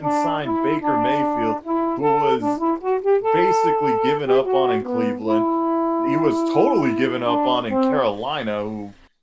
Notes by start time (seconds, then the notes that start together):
0.00 D4
0.42 E4
0.80 D4
1.63 E4
2.00 A4
2.38 D4
2.58 E4
2.80 F#4
3.01 G4
3.21 A4
4.23 G4
4.42 F#4
4.82 B3
5.22 E4
7.23 D4
7.67 C4